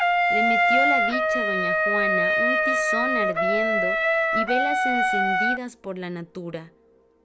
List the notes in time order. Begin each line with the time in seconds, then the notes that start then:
0.00 F5
1.12 D#5
3.35 E5
4.47 F#5